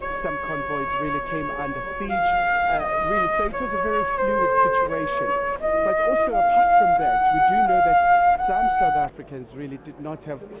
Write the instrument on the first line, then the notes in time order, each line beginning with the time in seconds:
flute
0.00 C#5
2.09 F5
2.78 D#5
3.52 C#5
4.17 C5
4.88 C#5
5.59 D#5
6.31 F5
6.98 F#5
7.67 F5
8.37 F#5